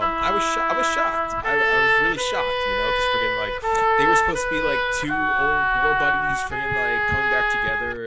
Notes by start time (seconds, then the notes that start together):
0.00 E4
1.43 A4
2.16 B4
3.62 A4
4.33 B4
5.08 F#4
6.50 G#4